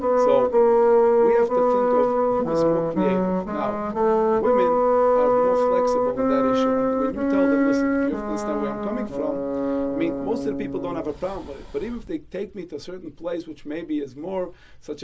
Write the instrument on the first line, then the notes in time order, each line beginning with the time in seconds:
bassoon
0.00 B3
0.51 A#3
1.48 B3
2.43 E3
2.95 F#3
3.45 G#3
3.93 A3
4.42 B3
6.15 C4
7.14 C#4
8.11 G#3
9.08 C#3